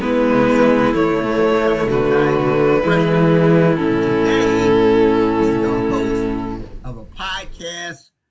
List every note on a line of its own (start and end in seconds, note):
0.00 0.93 G#3
0.00 0.94 B3
0.00 1.89 E4
0.00 0.94 B4
0.93 1.87 A3
0.93 2.81 A3
0.93 1.88 C#5
1.89 2.83 D3
1.89 2.81 F#4
1.89 3.75 B4
2.81 3.78 E3
2.81 3.77 G#3
2.81 6.56 E4
3.75 6.61 A2
3.75 6.59 C#4
3.75 6.56 A4